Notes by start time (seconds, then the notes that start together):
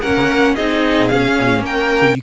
0.00 A#3 C#4 A#4 F#5
0.54 C4 D#4 G#4 D#5
1.08 C#4 F5
1.59 A#3
1.65 A#4 G5